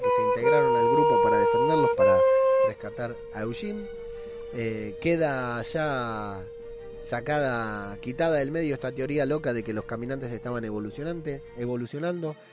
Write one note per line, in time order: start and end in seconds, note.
0.00 0.39 B4
0.41 1.96 A#4
1.96 2.72 C5
2.72 11.68 A#4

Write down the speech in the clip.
que se integraron al grupo para defenderlos, para rescatar a Eugene. Eh, queda ya sacada, quitada del medio esta teoría loca de que los caminantes estaban evolucionando,